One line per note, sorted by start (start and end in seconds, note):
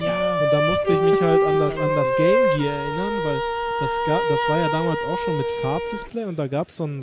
0.00 0.84 D5
0.84 1.71 G4
1.75 2.58 C5
2.58 6.06 A#4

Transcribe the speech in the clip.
ja, Und da musste ich mich halt an das, an das. Game Gear erinnern, weil das, das war ja damals auch schon mit Farbdisplay und da gab es so einen,